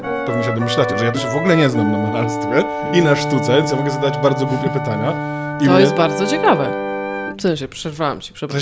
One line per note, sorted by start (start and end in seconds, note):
0.00 0.58 A#3
0.00 0.57 C#4
0.00 0.59 C#5
0.00 0.28 F#5
0.28 0.56 E5
0.58 1.15 B3
0.58 1.15 F#4
0.58 1.14 B4
0.58 1.14 D5
1.14 1.70 C#4
1.14 1.72 E4
1.14 5.66 A4
1.14 1.70 E5
1.70 2.82 D4
1.70 7.39 D4
1.70 5.67 F#5
2.82 5.65 D3
5.66 7.37 G3
5.66 7.35 B4
5.66 7.36 G5